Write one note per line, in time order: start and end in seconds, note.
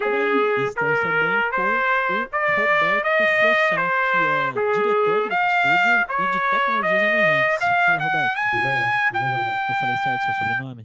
0.00 0.74 G#4
0.76 1.51 A#4
1.51 2.27 C5
2.32 3.03 D5
3.03 3.76 D#5
3.76 4.52 C5
4.55 5.30 G#4
5.30 6.06 F5
6.08 6.82 C#5
6.82 7.58 D#5
7.60 7.98 F5
8.00 8.35 F#5
8.35 9.11 G#5
9.13 10.63 G5